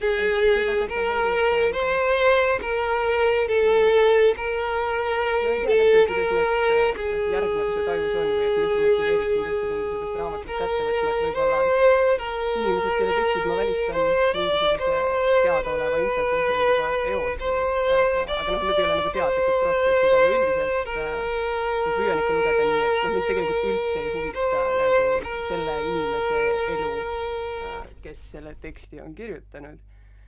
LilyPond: \new Staff \with { instrumentName = "violin" } { \time 4/4 \tempo 4 = 69 gis'4 ais'4 c''4 ais'4 | a'4 ais'4. a'8 ais'4 | gis'1 | ais'4 c''4 ais'2 |
c''8 d''8 c''4 b'2 | c''4 d''4 c''2 | ais'1 | c''4 ais'2. | }